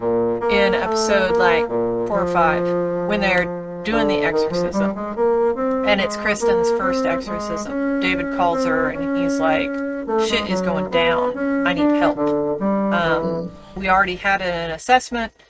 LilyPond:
\new Staff \with { instrumentName = "bassoon" } { \time 4/4 \tempo 4 = 143 ais,4 ais4 a4 ais4 | ais,4 f2.~ | f4~ f16 d4 dis8 f8 g8 gis16~ | gis16 ais4 c'4 gis4 ais8.~ |
ais16 c'4 gis4 cis'4.~ cis'16~ | cis'16 c'4 cis'2~ cis'8. | a8 gis8 fis4 b4 cis'4 | d'4 d4 g4 e4 | }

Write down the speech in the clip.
in episode like four or five when they're doing the exorcism, and it's Kristen's first exorcism. David calls her and he's like, "Shit is going down. I need help." Um, Mm. we already had an assessment.